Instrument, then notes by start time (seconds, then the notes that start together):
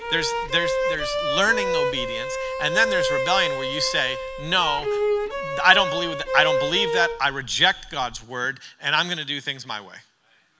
violin
0.00 A#4
0.49 C5
0.98 D5
1.48 B4
1.93 C5
4.58 A#4
4.83 G#4
5.30 C#5
6.25 C5
6.72 A#4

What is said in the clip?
There's, there's, there's learning obedience, and then there's rebellion where you say, no, I don't believe that. I don't believe that. I reject God's word, and I'm going to do things my way.